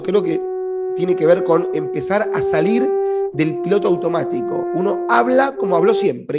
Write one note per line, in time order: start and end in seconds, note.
0.00 2.21 F#4
2.21 3.32 G4
3.32 5.54 F4
5.54 6.10 G4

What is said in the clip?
creo que tiene que ver con empezar a salir del piloto automático. Uno habla como habló siempre